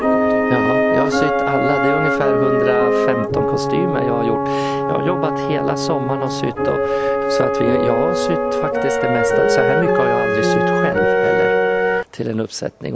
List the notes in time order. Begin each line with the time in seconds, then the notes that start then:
0.00 C4 D#4 G#4 D#5
1.09 C#4 F5
2.18 G#3 D#5
2.77 C4
3.28 C#3 C#4 F5
6.56 C#4 G#4 C#5
7.64 B3
8.70 A#3 A#4 F#5
9.01 F5
9.29 G#3 F#5
9.82 F#3 G#4 G#5
10.39 F3
10.93 F#3 A#4 F#5